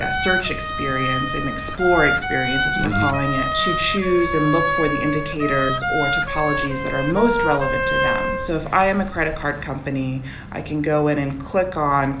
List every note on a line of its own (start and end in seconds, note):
0.00 0.43 F#5
0.43 1.78 D#5
1.78 2.21 F5
2.21 2.88 F#5
2.90 3.12 F5
3.12 4.00 D#5
4.00 5.35 C#5
5.39 5.81 D#5
5.81 6.26 F5
6.26 6.69 C#5
6.69 7.14 C5
7.15 7.59 A#4
7.59 8.49 C5